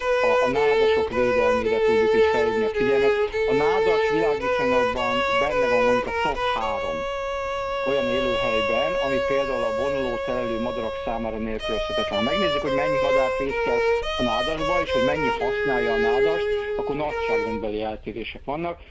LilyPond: \new Staff \with { instrumentName = "violin" } { \time 4/4 \tempo 4 = 109 b'4 a'4 b'4 a'4~ | a'4 gis'4 a'2 | b'4 cis''4 b'4 ais'8 b'8 | cis''1~ |
cis''1~ | cis''4 dis''4 d''4 c''4~ | c''8 ais'4 dis''4 cis''8 c''8 ais'8 | gis'2. ais'4 | }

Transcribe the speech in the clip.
a, a nádasok védelmére tudjuk így felhívni a figyelmet. A nádas világviszonylatban benne van mondjuk a top 3 olyan élőhelyben, ami például a vonuló telelő madarak számára nélkülözhetetlen. Ha megnézzük, hogy mennyi madár fészkel a nádasba, és hogy mennyi használja a nádast, akkor nagyságrendbeli eltérések vannak.